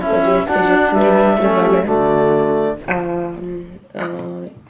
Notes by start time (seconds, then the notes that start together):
0.00 C#4 E4 A4 E5
0.23 G4
0.47 D4 F#4 F#5
0.93 G3 B4 E5
1.37 A3 C#4 A4
1.62 G4
1.84 D3 A3 F#4 D5